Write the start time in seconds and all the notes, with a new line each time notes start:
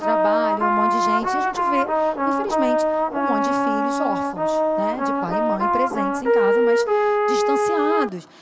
0.00 D#4
0.60 F4
1.23 F#4
1.55 F4
1.87 D#4
2.16 C#4
2.50 D#4
3.11 C#4
4.36 D#4
4.97 C#4
5.29 D#4
5.59 F4
5.93 C#4
6.25 A#4
6.86 G#4